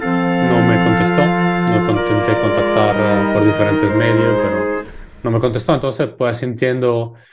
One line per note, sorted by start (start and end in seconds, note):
0.00 1.96 F3
0.00 0.97 C4
0.00 1.94 A4
0.00 1.93 F5
0.97 2.91 F4
1.93 2.40 A#3
1.93 4.37 A#4
1.93 2.90 D5
2.40 2.89 G#3
2.90 3.37 G3
2.90 4.85 D#4
2.90 3.86 D#5
3.37 3.85 D#3
3.87 4.84 G#3
3.87 4.84 C5
4.37 4.86 G#4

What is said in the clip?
no me contestó. No intenté contactar eh, por diferentes medios, pero no me contestó. Entonces, pues entiendo